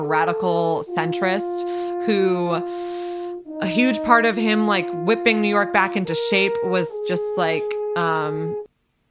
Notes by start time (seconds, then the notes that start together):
0.00 A4
0.87 F4
3.45 D#4
4.32 F4
6.05 A#4
6.90 G#4